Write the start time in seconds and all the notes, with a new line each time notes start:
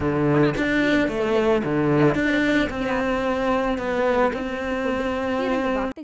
0.00 D3
0.57 D4
1.08 A3
1.64 D3
2.14 D4
2.69 C4
3.78 B3
4.33 C4